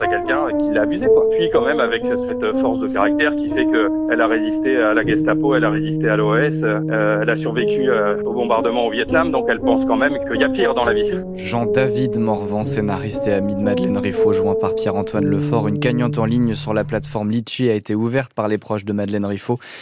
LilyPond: \new Staff \with { instrumentName = "tuba" } { \time 4/4 \tempo 4 = 119 f'8 e'8 d'4 a4 ais4 | b4 c'4 d'4 dis'4~ | dis'2 dis2~ | dis2. gis4~ |
gis4 cis'4 c'8 ais8 c'4 | cis'8 c'8 ais8 gis8 fis4 gis4~ | gis4 cis4 cis'4 b4 | a2 d2 | }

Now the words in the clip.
à quelqu'un qui l'a abusé, quoi. Puis quand même avec cette force de caractère qui fait que elle a résisté à la Gestapo, elle a résisté à l'OS, elle a survécu au bombardement au Vietnam, donc elle pense quand même qu'il y a pire dans la vie. Jean-David Morvan, scénariste et ami de Madeleine Riffaut, joint par Pierre-Antoine Lefort, une cagnotte en ligne sur la plateforme Litchi a été ouverte par les proches de Madeleine Riffaut.